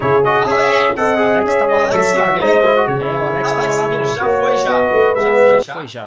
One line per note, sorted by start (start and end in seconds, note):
0.00 0.45 C#3
0.00 0.22 E4
0.00 0.47 G#4
0.00 0.24 C#5
0.24 0.46 F#4
0.24 0.48 D#5
0.45 0.93 C#4
0.45 0.94 G#4
0.45 0.95 C#5
0.45 0.95 E5
0.95 1.44 C4
0.95 1.17 A4
0.95 1.45 D#5
0.95 1.43 F#5
1.17 1.89 G#4
1.44 1.92 C#4
1.44 2.40 C#5
1.44 1.68 E5
1.68 1.92 D#5
1.92 2.40 F#3
1.92 2.16 A4
1.92 2.40 E5
2.16 2.39 F#4
2.39 2.87 G#3
2.39 2.63 D#4
2.39 2.86 C5
2.39 2.87 D#5
2.65 2.76 E4
2.76 3.00 F#4
2.86 4.19 C#3
2.86 4.18 G#4
2.86 4.67 C#5
3.01 4.20 E4
4.20 4.66 A#3
4.20 5.16 F#4
4.20 4.69 C#5
4.66 4.90 B3
4.66 5.62 B4
4.66 5.14 D#5
4.92 5.15 A3
5.14 5.62 G#3
5.14 5.62 B3
5.14 5.62 E5